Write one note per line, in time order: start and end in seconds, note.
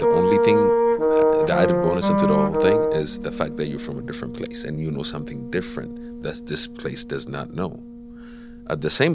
0.00 0.98 A#3
0.98 1.48 D#3
1.49 1.99 F3
2.00 2.50 G3
2.50 3.00 D#3
3.00 8.98 A#3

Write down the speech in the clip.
the only thing the added bonus into the whole thing is the fact that you're from a different place and you know something different that this place does not know. At the same